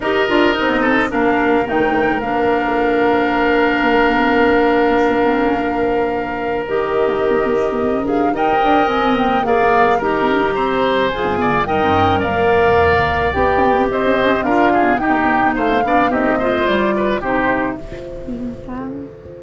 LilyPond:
<<
  \new Staff \with { instrumentName = "flute" } { \time 4/4 \tempo 4 = 108 dis''2 f''4 g''4 | f''1~ | f''1 | dis''2~ dis''8 f''8 g''4 |
gis''8 g''8 f''4 ais''2 | gis''4 g''4 f''2 | g''4 dis''4 f''4 g''4 | f''4 dis''4 d''4 c''4 | }
  \new Staff \with { instrumentName = "oboe" } { \time 4/4 ais'4. a'8 ais'2~ | ais'1~ | ais'1~ | ais'2. dis''4~ |
dis''4 d''4 ais'4 c''4~ | c''8 d''8 dis''4 d''2~ | d''4 c''4 ais'8 gis'8 g'4 | c''8 d''8 g'8 c''4 b'8 g'4 | }
  \new Staff \with { instrumentName = "clarinet" } { \time 4/4 g'8 f'8 dis'4 d'4 dis'4 | d'1~ | d'1 | g'2~ g'8 gis'8 ais'4~ |
ais'4 gis'4 g'2 | gis'4 ais'2. | g'2 f'4 dis'4~ | dis'8 d'8 dis'8 f'4. dis'4 | }
  \new Staff \with { instrumentName = "bassoon" } { \time 4/4 dis'8 d'8 c'4 ais4 dis4 | ais1~ | ais1 | dis2. dis'8 d'8 |
c'4 ais4 dis'4 c'4 | f'4 dis'4 ais2 | b4 c'4 d'4 dis'4 | a8 b8 c'4 g4 c4 | }
>>